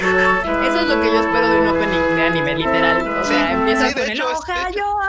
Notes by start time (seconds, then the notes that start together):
0.00 F#3 F#4 A4 C#5
0.42 G#3 E4 B4 E5
0.87 A3 C#5
1.10 A4
1.29 E3 B4
1.73 G#4
2.60 C4 A4 E5
3.05 G#3 B4
3.25 D4
3.46 A3 C4 A4